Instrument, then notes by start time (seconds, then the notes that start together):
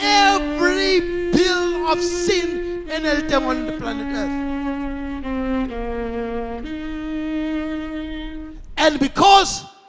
viola
0.00 D4
0.97 F4
2.85 D#4
3.82 C#4
5.23 C4
5.69 A#3
6.64 D#4